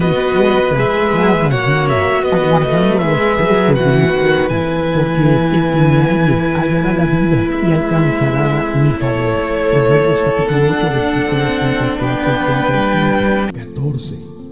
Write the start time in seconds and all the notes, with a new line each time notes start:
0.00 B3 F#4 B4 D#5
0.75 G#3 G#4 E5
1.49 A#3 F#4 C#5 F#5
1.88 E5
2.23 B3 B4 D#5
2.63 A3
2.98 G#3 G#4 E5
3.40 F#3
3.75 E3 F#4 F#5
4.14 D#3
4.48 E3 E4 G#5
7.50 G#3 E5
8.96 A3 A4 C#5
10.48 D4 F#5
11.26 C4
11.98 B3 B4 G5
12.73 G3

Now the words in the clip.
mis puertas cada día, aguardando a los postes de mis puertas, porque el que me halle hallará la vida y alcanzará mi favor. Proverbios capítulo 8 versículos 34 y 35. 14